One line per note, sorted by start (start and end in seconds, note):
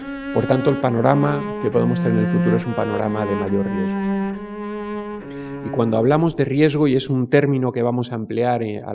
0.00 0.84 C#4
0.84 1.71 G#3
1.75 2.62 F3
2.62 3.04 A#3
3.04 3.47 G#3
3.48 4.34 G3
4.34 5.21 G#3
5.23 6.09 C#3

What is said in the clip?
Por tanto, el panorama que podemos tener en el futuro es un panorama de mayor riesgo. Y cuando hablamos de riesgo, y es un término que vamos a emplear eh, a